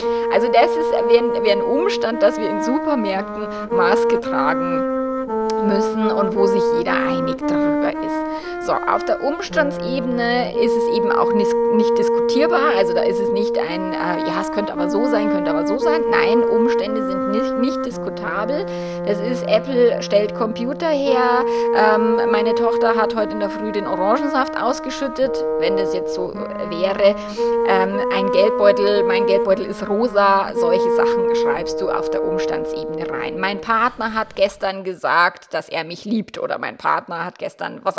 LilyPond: \new Staff \with { instrumentName = "bassoon" } { \time 4/4 \tempo 4 = 57 ais2 dis'4 gis8 ais8 | c'4 a4 ais8 c'8 d'8 dis'8 | f'4 f4 ais2~ | ais4 dis'4 d'4 ais4 |
c'4 f2. | ais2 dis'2 | dis4 gis4 ais8 b4 ais8 | gis4 ais4 dis2 | }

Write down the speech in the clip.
Also das ist wäre wär ein Umstand, dass wir in Supermärkten Maske tragen müssen und wo sich jeder einig darüber ist. So, auf der Umstandsebene ist es eben auch nicht, diskutierbar. Also da ist es nicht ein, äh, ja, es könnte aber so sein, könnte aber so sein. Nein, Umstände sind nicht, nicht diskutabel. Das ist, Apple stellt Computer her. Ähm, meine Tochter hat heute in der Früh den Orangensaft ausgeschüttet. Wenn das jetzt so wäre, ähm, ein Geldbeutel, mein Geldbeutel ist rosa, solche Sachen schreibst du auf der Umstandsebene rein. Mein Partner hat gestern gesagt, dass er mich liebt oder mein Partner hat gestern was